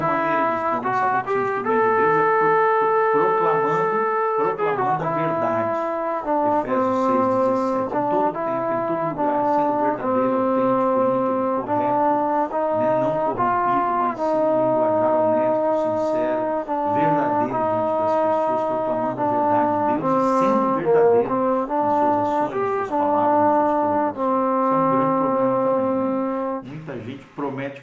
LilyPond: \new Staff \with { instrumentName = "trombone" } { \time 4/4 \tempo 4 = 72 e'4 fis'8 g'8 a'2~ | a'4. gis'16 fis'16 e'4. d'8 | c'4. d'8 e'4 d'4 | c'2 d'4 dis'4 |
f'4 dis'2. | d'4 dis'2 d'4 | c'4 ais8 c'8 d'4 g'8 d'8~ | d'4 c'2. | }